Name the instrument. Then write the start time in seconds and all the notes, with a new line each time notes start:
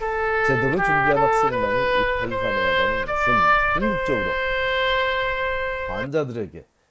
oboe
0.00 A4
0.77 G4
1.15 A4
1.51 B4
2.30 C5
3.07 D5
3.80 C5